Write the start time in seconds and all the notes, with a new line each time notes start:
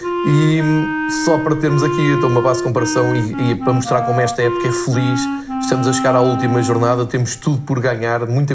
0.00 F4
0.55 D#4
1.65 F4
2.72 D#4
3.28 C#4
3.57 C4
3.83 A#3
4.38 F4
4.88 C#4
5.46 C4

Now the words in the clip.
E só para termos aqui então, uma base de comparação e, e, para mostrar como esta época é feliz, estamos a chegar à última jornada, temos tudo por ganhar, muita